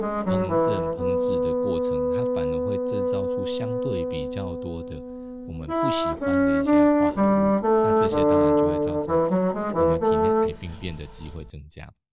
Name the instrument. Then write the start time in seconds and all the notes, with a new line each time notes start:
bassoon
0.00 G#3
0.25 F#3
0.47 E3
0.95 B3
5.67 E4
6.20 C#4
6.65 D4
7.16 G3
7.61 A3
8.10 D3
9.07 E3
9.29 F#3
9.53 G#3
9.73 E3
10.00 A3